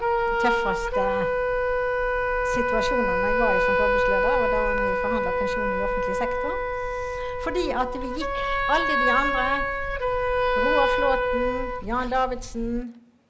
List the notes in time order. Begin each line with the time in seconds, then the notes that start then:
0.00 A#4
0.92 B4
8.19 C#5
10.00 B4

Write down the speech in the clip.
tøffeste situasjonene jeg var i som forbundsleder. Da var vi forhandla pensjon i offentlig sektor. Fordi at vi gikk alle de andre Roar Flåten, Jan Davidsen,